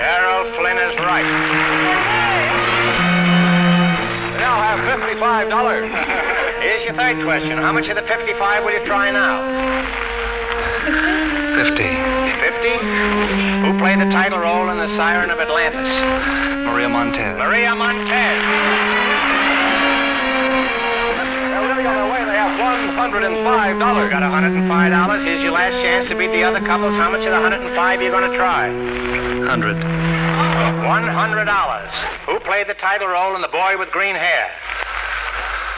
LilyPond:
\new Staff \with { instrumentName = "cello" } { \time 4/4 \tempo 4 = 61 ais4 dis4 ais,4 f4 | ais,4 a4 ais4 dis4 | ais4 c'4 ais4 dis'8 d'8 | c'8 ais8 gis8 g4 gis4 ais8 |
c'8 cis'4 gis2 cis'8~ | cis'8 c'8 ais8 c'4 cis'4 a8 | gis8 fis4 cis'8 b8 a8 gis8 a8 | b4 b,4 e2 | }